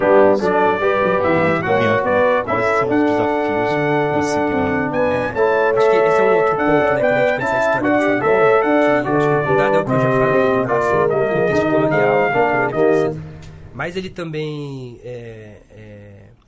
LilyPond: <<
  \new Staff \with { instrumentName = "trumpet" } { \time 4/4 \tempo 4 = 146 g'4 d''2 e''4 | fis''4 d''4 e''4 fis''4~ | fis''1 | gis''4 a''4 e''2 |
fis''4 g''4 a''4 fis''4 | e''4 fis''4 d''2 | dis''2 d''4 dis''4~ | dis''4 f''2 dis''4 | }
  \new Staff \with { instrumentName = "horn" } { \time 4/4 d'4 a'4 b'2 | cis''4 b'4 a'2~ | a'1 | b'4 cis''2. |
d''2 e''4 d''4 | cis''4 d''4 a'4 b'4 | g'2 ais'4. gis'8~ | gis'8 g'8 c''4 ais'8 gis'8 g'4 | }
  \new Staff \with { instrumentName = "trombone" } { \time 4/4 b4 d'4 g'2 | fis'2 e'4 d'4~ | d'1~ | d'4 e'4 a'2~ |
a'4 b'4 e'4 fis'8 g'8 | a'2 fis'4 d'4 | c'2 f'4 ais4 | dis'2 d'4 ais4 | }
  \new Staff \with { instrumentName = "tuba" } { \time 4/4 g4 fis4 g8 fis8 e4 | ais4 b4 cis'4 d'4~ | d'4 d4 d'4 c'4 | b4 a2. |
d'8 cis'8 b4 cis'4 d'4 | a4 d'4 d4 g4 | c4 c'4 ais8 gis8 g8 f8 | dis4 gis4 ais4 dis4 | }
>>